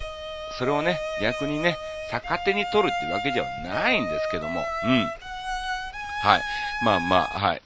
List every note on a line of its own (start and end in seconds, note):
0.00 2.22 D#5
2.23 3.70 F5
3.70 4.41 D#5
4.41 5.15 E5
5.21 5.93 F#5
5.93 7.39 G#5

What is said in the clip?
それをね、逆にね、逆手に取るってわけではないんですけども、うん。はい。まあまあ、はい。